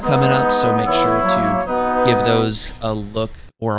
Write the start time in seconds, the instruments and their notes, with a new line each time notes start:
0.00 bassoon G#3, clarinet B3, oboe D#4, flute B4
0.84 bassoon E3, oboe E4, flute C#5
1.22 bassoon F#3, clarinet A#3
1.64 bassoon B2, clarinet B3, oboe D#4, flute B4